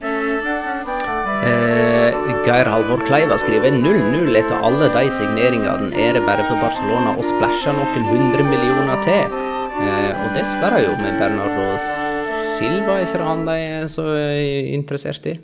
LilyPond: <<
  \new Staff \with { instrumentName = "flute" } { \time 4/4 \tempo 4 = 142 e''4 fis''4 g''8 fis''8 e''4~ | e''4 d''2 cis''4 | b'2 c''4 d''4 | dis''2 ais''4 g''4 |
a''4 ais''4 a''2 | g''4 ais''4 a''2 | g''2. fis''4~ | fis''4 e''2. | }
  \new Staff \with { instrumentName = "oboe" } { \time 4/4 a'2 d''2 | cis''4 a'4 b'4 a'4~ | a'4 gis'4 a'4 g'4~ | g'2 ais'2 |
c''4 ais'4 c''4 d''4~ | d''2 dis''4 d''4 | b'2 a'2~ | a'1 | }
  \new Staff \with { instrumentName = "viola" } { \time 4/4 cis'4 d'2 b'4 | a'8 g'8 fis'4 e'2 | fis'4 e'2 d'4 | c'2 f'4 dis'4 |
c'4 f'4 dis'4 f'4 | d'4 g'2 fis'4 | d'2 e'4 d'4~ | d'2 cis'2 | }
  \new Staff \with { instrumentName = "bassoon" } { \time 4/4 a4 d'8 cis'8 b8 a8 g4 | a4 d4 gis4 a4 | d4 e4 a4 b4 | c'2 d'4 dis'4~ |
dis'4 d'4 c'4 d'4 | ais8 a8 g4 c'4 d'4 | g2 cis'4 d'4 | d4 a2. | }
>>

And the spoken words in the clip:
Eh, Geir Halvor Kleiva skriver 0-0 etter alle de signeringene. Er det bare for Barcelona å splæsje noen hundre millioner til? Eh, og det skal de jo med Bernardo Silva, er ikke det han de er så interessert i?